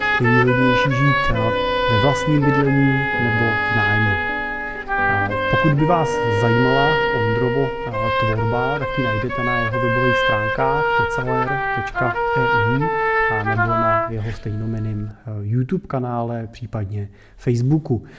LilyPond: \new Staff \with { instrumentName = "oboe" } { \time 4/4 \tempo 4 = 136 gis'8 a'8 b'4 cis''4 b'4~ | b'4. a'8 gis'2~ | gis'2. g'4 | c''4 ais'2.~ |
ais'2 c''4 ais'4 | c''4 cis''4 c''2 | ais'4. a'8 g'4 f'8 ais'8~ | ais'4 a'4. g'16 f'16 e'4 | }